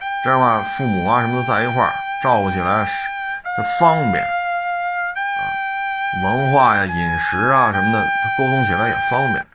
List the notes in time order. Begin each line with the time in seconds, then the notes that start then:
0.00 G5
3.44 F5
5.15 G5
6.86 G#5
7.73 G5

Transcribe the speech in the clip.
这样吧，父母啊什么的在一块儿照顾起来是这方便啊，文化呀、饮食啊什么的，他沟通起来也方便。